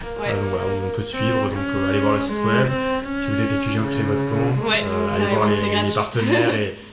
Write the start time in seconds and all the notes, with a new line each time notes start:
0.01 A#3
1.12 C4
1.55 C#4
2.29 G#3
2.67 C4
3.03 C#4
3.79 C#3
4.54 G#3